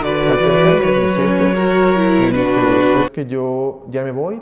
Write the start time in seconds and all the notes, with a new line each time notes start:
0.00 D3 F#4 B4 D5
0.39 E3
0.80 F#3 C#5
1.15 C#4
1.54 F#4 A#4
1.96 E4
2.31 B2 D4 F#4 B4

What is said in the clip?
Al tercer mes, mi jefe me dice, ¿sabes que yo ya me voy?